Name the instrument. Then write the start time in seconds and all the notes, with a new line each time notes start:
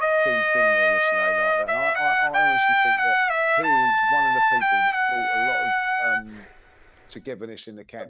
trumpet
0.00 D#5
1.67 E5
1.95 F#5
2.33 G5
2.98 F#5
3.29 E5
3.63 A5
4.61 G5
4.93 F#5